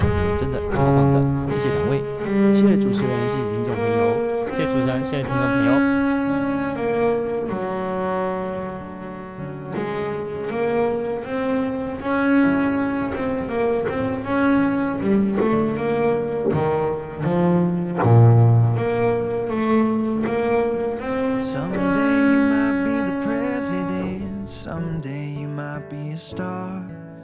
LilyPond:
\new Staff \with { instrumentName = "double bass" } { \time 4/4 \tempo 4 = 80 gis4 cis4 gis4 g4 | gis4 ais4 c'4 cis'4~ | cis'4 ais4 fis2~ | fis4 gis4 ais4 c'4 |
cis'4. c'8 ais8 c'8 cis'4 | g8 a8 ais4 dis4 f4 | ais,4 ais4 a4 ais4 | c'4 cis'2. | }